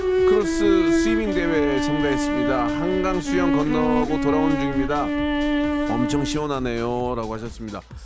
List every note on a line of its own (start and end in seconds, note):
0.00 0.41 F#4
0.41 1.22 E4
1.25 3.24 D4
3.24 3.65 C#4
3.67 4.08 B3
4.08 4.89 C#4
4.89 6.51 D4